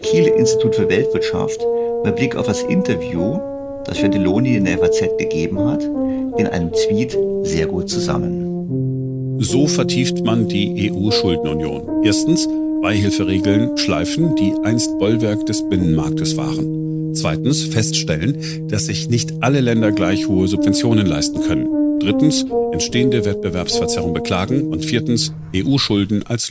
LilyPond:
\new Staff \with { instrumentName = "tuba" } { \time 4/4 \tempo 4 = 76 a2 ais4 b4 | cis'4 d'4 a4 d'8 c'8 | ais8 a8 g4 f4 c4 | f2 ais4 dis'4~ |
dis'4 d'4 dis'2 | dis1~ | dis4 dis'4 d'4 dis'8 d'8 | c'8 ais8 gis4 ais4 dis4 | }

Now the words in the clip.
Kiel Institut für Weltwirtschaft mit Blick auf das Interview, das Gentiloni in der FAZ gegeben hat, in einem Tweet sehr gut zusammen. So vertieft man die EU-Schuldenunion. Erstens, Beihilferegeln schleifen, die einst Bollwerk des Binnenmarktes waren. Zweitens, feststellen, dass sich nicht alle Länder gleich hohe Subventionen leisten können. Drittens, entstehende Wettbewerbsverzerrung beklagen. Und viertens, EU-Schulden als